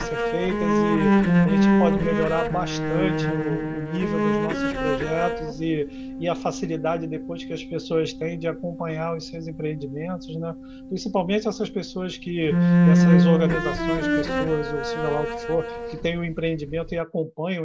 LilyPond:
\new Staff \with { instrumentName = "cello" } { \time 4/4 \tempo 4 = 120 ais4 gis4 g8 f8 g4 | gis8 ais8 dis2. | gis4 cis'8 c'8 ais4 c'4~ | c'1~ |
c'1~ | c'1~ | c'4 f2 f'8 e'8 | d'8 c'8 ais2. | }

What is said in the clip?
ser feitas e a gente pode melhorar bastante o, o nível dos nossos projetos e, e a facilidade depois que as pessoas têm de acompanhar os seus empreendimentos, né? principalmente essas pessoas que, essas organizações, pessoas, ou seja lá o que for, que têm o um empreendimento e acompanham